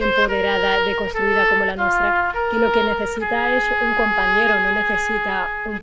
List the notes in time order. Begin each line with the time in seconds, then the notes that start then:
0.00 C5
0.28 A#4
1.14 A4
1.77 F4
2.34 A#4
3.20 G#4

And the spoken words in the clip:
empoderada, deconstruida como la nuestra, que lo que necesita es un compañero, no necesita un